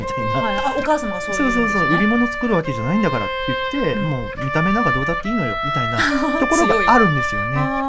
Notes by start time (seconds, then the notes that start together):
0.00 C5
0.89 D5
2.63 C5
4.36 D5
5.23 E5
6.09 D5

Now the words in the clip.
みたいな。はい、あお母様がそうううんです、ね、そうそう売り物作るわけじょないんだからって言って、うん。もう見た目なんかどうだっていいのよみたいなところがあるんですよね。は